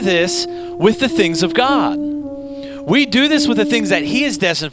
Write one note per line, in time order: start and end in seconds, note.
0.00 1.08 F4
1.08 1.62 E4
1.66 2.20 D4
2.20 3.29 C#4
3.29 4.38 D4